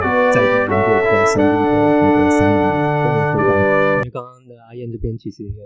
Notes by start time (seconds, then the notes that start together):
0.00 B3 F#4 B4 D5
0.37 G4
0.67 C#4 F#4 A4 E5
1.04 E4
1.35 D4 F#5
2.68 D3
3.37 G3 B4 D5